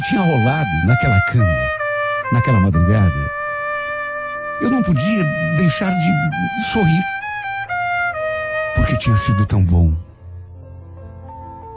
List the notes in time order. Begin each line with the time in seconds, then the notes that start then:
0.00 G5
0.88 F5
1.38 D#5
1.78 D5
2.23 C5
2.73 D5
4.95 D#5
5.85 F5
6.31 G5
7.21 G#5
7.44 G5
7.68 F5
8.13 D#5
9.03 C#5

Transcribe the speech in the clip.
tinha rolado naquela cama, naquela madrugada, eu não podia deixar de sorrir. Porque tinha sido tão bom.